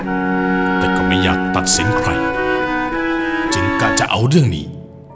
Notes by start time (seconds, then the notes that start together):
0.00 F#3 C#4 A#4 F#5
1.74 B3 D#4 B4
2.02 C#4 E4
2.32 D#4 F#4
2.62 B3 D#4
2.89 E4 G#5
3.21 D#4
3.48 C#4 C#5 A5